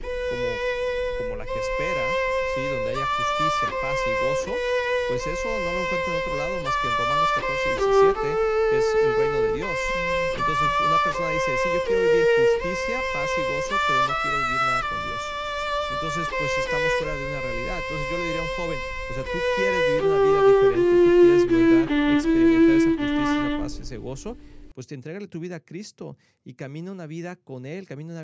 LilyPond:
\new Staff \with { instrumentName = "viola" } { \time 4/4 \tempo 4 = 81 b'2 c''2 | d''4 c''4 b'4 c''4~ | c''4 d''4 c''8 g'8 a'4~ | a'4 c''4 d''4 c''4 |
ais'4 c''4. d''8 e''4 | d''2 c''8 b'8 c''4~ | c''2 b'4 g'4 | f'4 e'8 d'8 e'4 d'4 | }